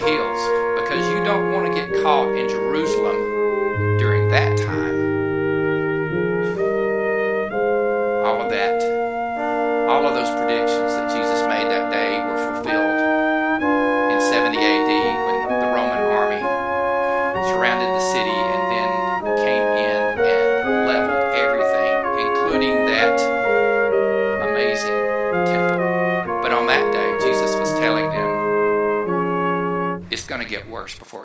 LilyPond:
<<
  \new Staff \with { instrumentName = "trumpet" } { \time 4/4 \tempo 4 = 64 cis''2. c''4~ | c''4 ais'2 dis''4 | f''1~ | f''4. g''4 gis''4 ais''8~ |
ais''8 gis''2 ais''4.~ | ais''8 gis''4 fis''4 f''8 dis''8 cis''8 | dis''8 f''4 dis''4. f''8 dis''8 | cis''2 c''4 cis''4 | }
  \new Staff \with { instrumentName = "horn" } { \time 4/4 ais'4 gis'4 ais'4. gis'16 g'16 | gis'4 g'4. gis'8 ais'4 | c''4 ais'2.~ | ais'2~ ais'8 b'4 ais'8~ |
ais'8 dis''4 cis''2~ cis''8~ | cis''8 c''4 cis''8 dis''8 cis''4 gis'8~ | gis'8 cis''2 c''4. | ais'2 gis'2 | }
  \new Staff \with { instrumentName = "trombone" } { \time 4/4 f'2 dis'2~ | dis'1~ | dis'2 d'2~ | d'4. dis'4 f'4 fis'8~ |
fis'4. f'4 fis'4 f'8~ | f'8 dis'4 ais'8 gis'4 fis'8 f'8 | dis'8 cis'8 ais'4 gis'4. fis'8 | f'4 dis'2 cis'4 | }
  \new Staff \with { instrumentName = "tuba" } { \time 4/4 ais4 f4 g4 gis4 | gis,4 dis4. f8 g4 | gis4 ais2.~ | ais4. dis'4 d'4 dis'8 |
ais8 b8 gis8 cis'4 fis4.~ | fis8 gis4 ais8 c'8 cis'4. | c'8 ais8 gis8 g8 gis4 f4 | ais8 gis8 g8 dis8 gis4 f4 | }
>>